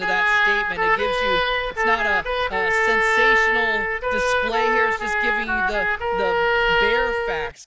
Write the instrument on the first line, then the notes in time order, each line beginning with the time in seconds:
oboe
0.00 G#4
0.76 A4
0.97 B4
1.76 A4
1.97 G#4
2.24 B4
2.51 A4
4.02 B4
4.51 A4
4.99 G#4
5.46 F#4
5.72 G#4
6.00 A#4